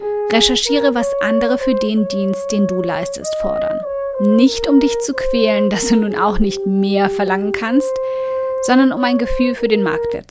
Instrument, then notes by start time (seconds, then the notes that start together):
horn
0.00 G#4
0.65 A#4
0.95 C#5
1.59 C5
1.94 C#5
3.21 D#5
3.83 C#5
4.13 C5
4.45 A#4
5.11 C5
5.73 A#4
6.05 G#4
6.39 G4
7.66 C5
8.94 C#5
9.23 C5
9.56 A#4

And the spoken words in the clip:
Recherchiere, was andere für den Dienst, den du leistest, fordern. Nicht um dich zu quälen, dass du nun auch nicht mehr verlangen kannst, sondern um ein Gefühl für den Marktwert